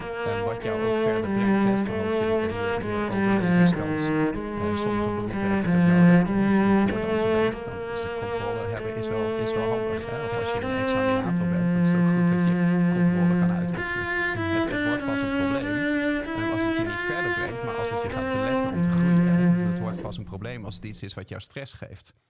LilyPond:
\new Staff \with { instrumentName = "cello" } { \time 4/4 \tempo 4 = 96 ais4 a4 g4 a4 | ais8 gis8 g8 f8 dis4 gis4~ | gis8 g8 f4 g4 a4 | ais2 a2 |
ais4 c'4 f2~ | f2 f'4 e'8 d'8 | cis'4 d'4 e'4 f'4 | ais4 c'4 f2 | }